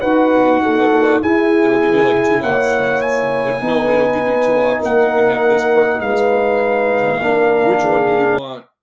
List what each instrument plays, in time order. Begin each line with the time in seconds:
0.00 tuba D#4, trombone F#4, horn B4, trumpet F#5
0.62 horn A4
1.21 trombone E4, tuba E4, horn G#4, trumpet G#5
2.42 tuba A#3, horn C#5, trumpet F#5
3.01 trumpet G#5
3.60 tuba B3, trombone D#4, horn B4
4.79 tuba A#3, horn A#4, trumpet F#5
6.00 tuba G#3, horn B4, trumpet F5
7.21 tuba A#3, trombone D4, horn A#4
7.81 horn G#4